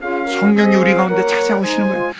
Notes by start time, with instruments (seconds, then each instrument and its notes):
0.00 bassoon C#4, saxophone F4, horn G#4, trumpet F5
0.24 saxophone F#4, horn A#4
0.51 bassoon C4, saxophone G#4, horn C5, trumpet D#5
0.80 trumpet F5
1.07 bassoon A#3, saxophone A#4, horn C#5, trumpet F#5
1.59 bassoon G#3, saxophone D#4, horn C5, trumpet G#5
1.89 saxophone F4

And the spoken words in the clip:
성령이 우리 가운데 찾아오시는 거예요.